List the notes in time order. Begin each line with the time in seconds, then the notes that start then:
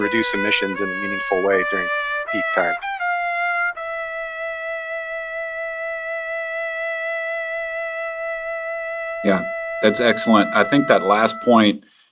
0.00 B4
0.74 C#5
1.51 D5
2.26 E5
2.59 F5
2.81 G5
2.99 F5
3.75 E5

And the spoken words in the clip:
reduce emissions in a meaningful way during peak times. Yeah, that's excellent. I think that last point